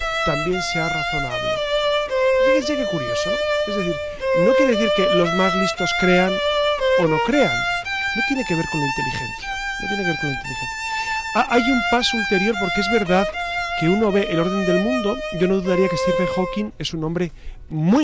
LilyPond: \new Staff \with { instrumentName = "violin" } { \time 4/4 \tempo 4 = 115 e''4 f''4. dis''8 d''4 | c''4 d''2. | c''4 d''4 e''4 f''4 | d''4 c''8 ais'8 f''4 g''4 |
a''2 g''2 | a''2 f''4 g''4 | f''4 dis''8 f''4. dis''4~ | dis''2 c''2 | }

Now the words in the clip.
también sea razonable. Y fíjense qué curioso, ¿no? Es decir, no quiere decir que los más listos crean o no crean. No tiene que ver con la inteligencia. No tiene que ver con la inteligencia. Hay un paso ulterior porque es verdad que uno ve el orden del mundo. Yo no dudaría que Stephen Hawking es un hombre muy